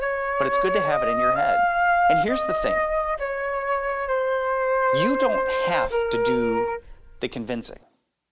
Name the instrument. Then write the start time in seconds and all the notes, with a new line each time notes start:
flute
0.00 C#5
0.90 D#5
1.35 F5
2.26 D#5
3.19 C#5
4.07 C5
5.90 A#4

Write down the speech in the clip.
but it's good to have it in your head. And here's the thing you don't have to do the convincing.